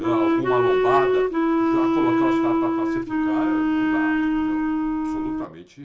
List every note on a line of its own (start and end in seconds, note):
0.00 0.42 E4
0.42 1.29 F#4
1.30 3.04 E4
3.06 5.45 D#4